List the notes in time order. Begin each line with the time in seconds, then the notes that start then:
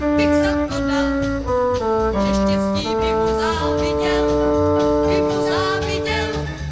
0.00 D4
0.69 C#4
1.45 B3
1.79 A3
2.12 G3
2.83 A3
3.58 D3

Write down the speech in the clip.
bych za to dal. Že štěstí by mu záviděl, by mu záviděl